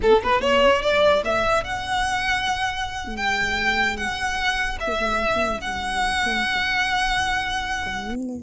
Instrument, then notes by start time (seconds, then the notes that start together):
violin
0.01 A4
0.23 B4
0.41 C#5
0.82 D5
1.24 E5
1.63 F#5
3.16 G5
3.96 F#5
4.80 E5
5.60 F#5